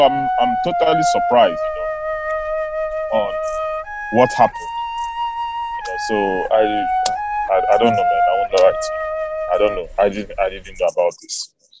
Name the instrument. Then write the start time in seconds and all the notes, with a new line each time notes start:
flute
0.00 F#5
0.68 F5
1.33 D#5
3.83 G#5
4.52 A#5
5.80 G#5
6.48 F#5
7.15 G#5
7.50 F#5
7.81 F5
8.49 D#5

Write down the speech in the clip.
I'm I'm totally surprised, you know, on what happened. You know, so I I, I don't know, man. I won't lie to you. I don't know. I didn't I didn't know about this.